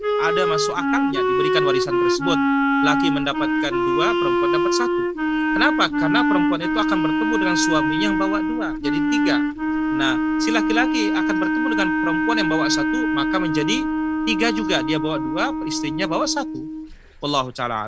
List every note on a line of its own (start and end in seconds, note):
0.00 0.73 G#4
0.76 1.12 C#4
1.12 1.86 F#4
1.87 2.18 F4
2.18 3.27 C#4
3.30 3.67 D#4
3.69 5.14 F4
5.14 5.87 D#4
5.89 6.58 D4
6.58 8.78 D#4
8.80 9.53 D4
9.54 16.86 D#4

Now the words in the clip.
ada masuk akalnya diberikan warisan tersebut. Laki mendapatkan dua, perempuan dapat satu. Kenapa? Karena perempuan itu akan bertemu dengan suaminya yang bawa dua, jadi tiga. Nah, si laki-laki akan bertemu dengan perempuan yang bawa satu, maka menjadi tiga juga. Dia bawa dua, istrinya bawa satu. Wallahu ta'ala